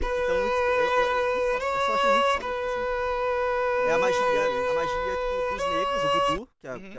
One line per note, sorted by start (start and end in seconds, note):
0.01 1.60 B4
1.60 2.40 C#5
2.41 5.58 B4
5.58 6.38 C#5